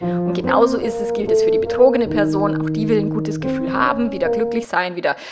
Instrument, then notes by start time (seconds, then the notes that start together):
tuba
0.01 F3
0.44 C4
0.82 A#3
1.26 A3
1.64 A#3
2.06 D#3
3.42 C4
3.82 C#4
4.24 A#3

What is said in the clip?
Und genauso ist es, gilt es für die betrogene Person. Auch die will ein gutes Gefühl haben, wieder glücklich sein, wieder